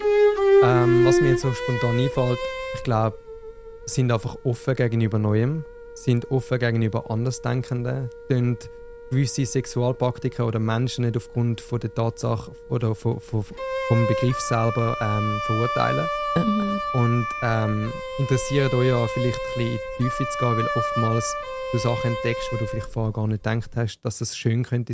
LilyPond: \new Staff \with { instrumentName = "viola" } { \time 4/4 \tempo 4 = 84 gis'8 g'8 f'4 b'4 c''4 | ais'1~ | ais'1~ | ais'1~ |
ais'2. c''4 | d''1~ | d''4 c''2. | d''2 c''2 | }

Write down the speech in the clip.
Ähm, was mir jetzt so spontan einfällt, ich glaube, sind einfach offen gegenüber Neuem, sind offen gegenüber Andersdenkenden, tun gewisse Sexualpraktiken oder Menschen nicht aufgrund von der Tatsache oder von, von, vom Begriff selber ähm, verurteilen. Mhm. Und ähm, interessiert euch ja vielleicht ein bisschen in die Tiefe zu gehen, weil oftmals du Sachen entdeckst, wo du vielleicht vorher gar nicht gedacht hast, dass das schön könnte